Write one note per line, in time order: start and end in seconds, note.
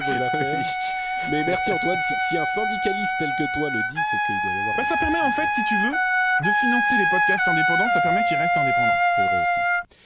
0.00 3.93 F#5
3.95 5.92 G#5
5.92 6.41 F#5
6.42 7.38 G#5
7.38 7.86 F#5
7.86 9.83 F5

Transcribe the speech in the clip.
vos affaires. Oui. Mais merci Antoine. Si, si un syndicaliste tel que toi le dit, c'est qu'il doit y avoir. Bah, ça permet en fait, si tu veux, de financer les podcasts indépendants, ça permet qu'ils restent indépendants. C'est vrai aussi.